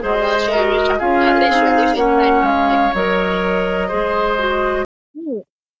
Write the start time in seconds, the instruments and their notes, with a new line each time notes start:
0.00 bassoon G#3, clarinet G#4, oboe C5, flute D#5
0.51 clarinet F#4, oboe A#4
0.98 bassoon C#4, clarinet F4, oboe G#4, flute F5
1.48 bassoon C4, clarinet D#4
1.95 bassoon A#3, clarinet C#4, oboe C#5, flute F#5
2.42 bassoon G#3, flute F5
2.93 bassoon F#3, clarinet A#4, flute D#5
3.87 bassoon G#3, clarinet G#4, oboe C5
4.37 clarinet F#4